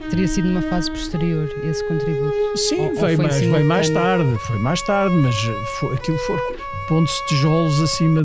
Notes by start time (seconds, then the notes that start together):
0.00 D#4
1.12 G#4
3.29 A#4
4.35 C#5
6.00 B4
6.59 C#5